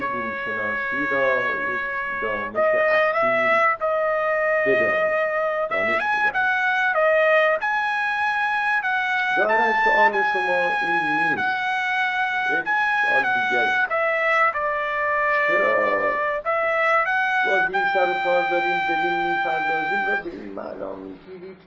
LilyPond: \new Staff \with { instrumentName = "trumpet" } { \time 4/4 \tempo 4 = 95 cis''1 | dis''4 e''4 dis''2~ | dis''4 e''8 gis''8 fis''4 dis''4 | gis''2 fis''4 a''4 |
gis''2 fis''2 | gis''4 fis''4 e''4 d''4~ | d''2 e''4 fis''4 | g''1 | }